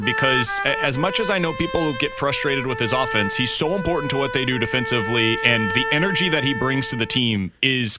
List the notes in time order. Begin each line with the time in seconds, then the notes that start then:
0.01 A4
0.46 G4
0.66 A4
0.93 B4
1.35 C5
2.26 B4
2.67 A4
3.64 B4
4.50 A4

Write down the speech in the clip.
Because as much as I know people get frustrated with his offense, he's so important to what they do defensively, and the energy that he brings to the team is